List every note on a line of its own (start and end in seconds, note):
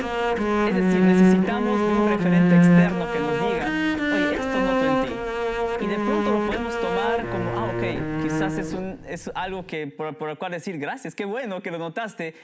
0.00 0.36 A#3
0.37 0.70 G#3
0.70 1.43 F#3
1.47 2.19 G#3
2.19 2.89 F3
2.89 3.61 A#3
3.63 3.98 D#4
3.98 4.34 D4
4.36 5.07 C4
5.07 5.79 A#3
5.79 6.51 G#3
6.54 7.22 A#3
7.22 7.95 A#2
7.98 8.70 D#3